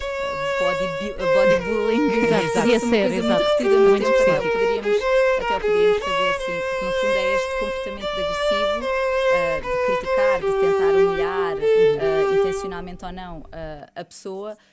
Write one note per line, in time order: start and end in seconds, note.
0.00 1.17 C#5
1.20 1.59 C5
1.59 3.19 A#4
3.20 3.60 D5
3.63 4.00 G4
4.00 4.38 C5
4.38 4.78 A#4
4.83 5.00 G#4
5.00 5.39 C5
5.39 5.59 A#4
5.62 6.01 G#4
6.01 6.38 C#5
6.38 7.98 C5
8.00 8.80 D5
8.80 9.60 C5
9.63 10.03 B4
10.04 10.40 C5
10.40 11.59 G4
11.59 11.99 A4
11.99 12.79 G4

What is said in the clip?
eh, body, eh, body bullying, Exato, se podia fosse uma ser, coisa exato. muito repetida no É muito tempo, até o, poderíamos, até o poderíamos fazer, sim, porque no fundo é este comportamento de agressivo. eh, de criticar, de tentar humilhar, Uhum. intencionalmente ou não, a pessoa,